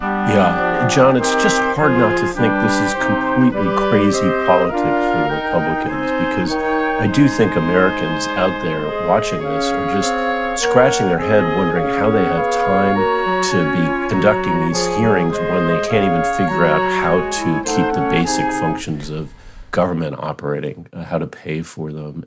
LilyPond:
<<
  \new Staff \with { instrumentName = "flute" } { \time 4/4 \tempo 4 = 102 g'2 c''2 | b'4 c''4 d''4 dis''4 | f''4 g''4 gis''4 g''4 | gis''2. dis''4 |
f''2 fis''4 gis''4 | f''8 fis''8 f''4 ais''4 gis''4 | ais''4 gis''4 dis''4 f''4 | ais''4 gis''4 fis''4 gis''4 | }
  \new Staff \with { instrumentName = "oboe" } { \time 4/4 d'2 g'4 gis'4 | g'2 b'4 c''4 | ais'2 c''4 cis''4 | c''1 |
cis''2. dis''4 | cis''1~ | cis''2 c''4 cis''4~ | cis''2 c''8 cis''8 gis'4 | }
  \new Staff \with { instrumentName = "clarinet" } { \time 4/4 b2 c'4 f'4 | d'4 dis'4 g'2 | f'4 dis'2.~ | dis'2. gis'4~ |
gis'2 ais'4 gis'4~ | gis'2 fis'4. f'8 | fis'4 gis'2. | fis'4. e'8 dis'8 cis'8 dis'4 | }
  \new Staff \with { instrumentName = "bassoon" } { \time 4/4 g4 f4 dis4 f4 | g4 c4 g4 c'4 | d'4 dis'4 c'4 dis4 | gis1 |
cis'4 c'4 ais4 c'4 | cis'4 b4 ais8 fis8 cis'4 | fis4 f8 fis8 gis4 cis4 | fis4 gis4 a4 c4 | }
>>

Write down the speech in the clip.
Yeah, John, it's just hard not to think this is completely crazy politics for the Republicans because I do think Americans out there watching this are just scratching their head wondering how they have time to be conducting these hearings when they can't even figure out how to keep the basic functions of government operating, uh, how to pay for them.